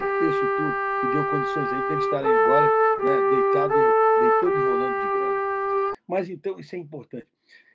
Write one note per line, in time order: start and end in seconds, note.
0.00 2.19 G4
2.24 2.98 A4
2.98 3.69 G4
3.69 4.43 A4
4.45 5.93 G4